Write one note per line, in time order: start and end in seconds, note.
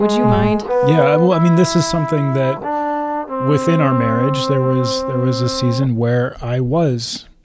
0.00 0.65 G#3
0.67 1.30 B3
1.30 2.61 E4
2.63 3.27 D4
3.27 5.87 C4